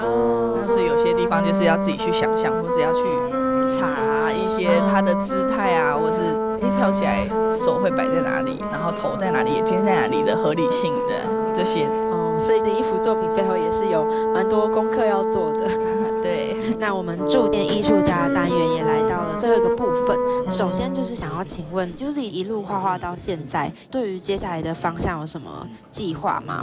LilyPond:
\new Staff \with { instrumentName = "bassoon" } { \time 4/4 \tempo 4 = 91 ais,4 ais4 g4 a4 | b4 c'4 a4 g4 | c'8 b8 a4 g4 a8 b8 | c'4 gis4 a2 |
b4 a2.~ | a1~ | a2 d4 d'8 cis'8 | b8 a8 gis8 ais8 b4 fis4 | }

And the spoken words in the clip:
那是有些地方就是要自己去想象，或是要去。查一些他的姿态啊，或是哎跳起来手会摆在哪里，然后头在哪里，眼睛在哪里的合理性的这些。嗯，所以这一幅作品背后也是有蛮多功课要做的。对， 那我们驻店艺术家单元也来到了最后一个部分。首先就是想要请问，就是一路画画到现在，对于接下来的方向有什么计划吗？